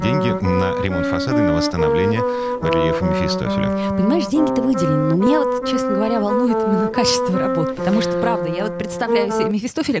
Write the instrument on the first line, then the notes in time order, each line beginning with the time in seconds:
bassoon
0.00 F#3
0.42 B3
0.89 C#4
1.29 D4
1.77 A#3
2.14 B3
2.60 E3
2.99 F#3
3.43 G3
4.33 C3
4.72 C4
5.19 B3
5.61 C4
6.27 B3
6.47 A3
6.92 B3
7.31 C4
7.76 F3
9.05 A#3
9.27 A3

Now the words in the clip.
деньги на ремонт фасада и на восстановление барельефа Мефистофеля. Понимаешь, деньги-то выделены, но меня вот, честно говоря, волнует именно качество работ, потому что, правда, я вот представляю себе Мефистофеля,